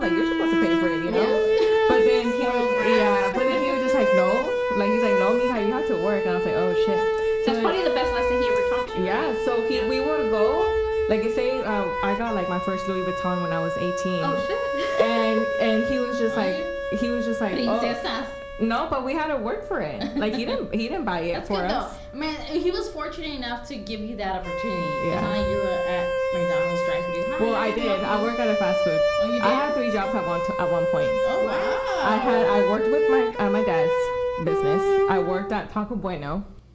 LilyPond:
\new Staff \with { instrumentName = "violin" } { \time 4/4 \tempo 4 = 54 e'4 a'4 b'4 c''4 | b'4 a'2 b'4 | a'2~ a'8 b'8 cis''4~ | cis''1~ |
cis''4 d''2.~ | d''2 c''2~ | c''4 d''2 c''4~ | c''4 b'8 a'8 b'4 g'4 | }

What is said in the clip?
Like you're supposed to pay for it, you know? Yeah. But then he Spoiled would, brat. yeah. But then he was just like, no, like he's like, no, Mika, you have to work. And I was like, oh shit. So That's probably the best lesson he ever taught you. yeah. right? So he Yeah. we would go. Like I say, uh, I got like my first Louis Vuitton when I was 18. Oh shit. And and he was just Are like you? he was just like oh, Princesas. No, but we had to work for it. Like he didn't he didn't buy it That's for good us. though. Man, he was fortunate enough to give you that opportunity. It's Yeah. not like you were at McDonald's drive-through. Well, I did. I work at a fast food. Oh, you did. I had three jobs at one t- at one point. oh wow. I had I worked with my uh, my dad's business. I worked at Taco Bueno